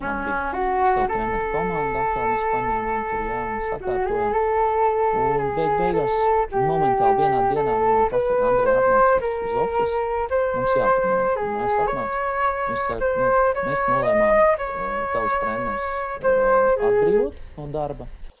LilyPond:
\new Staff \with { instrumentName = "flute" } { \time 4/4 \tempo 4 = 111 cis'4 fis'4 a'2~ | a'2. fis'8 gis'8 | a'2 gis'4 a'4 | g'2 a'4 b'4 |
c''4 ais'2 c''4~ | c''4 gis'4 cis''2 | c''4 cis''4 dis''4 cis''4~ | cis''2 c''4 gis'4 | }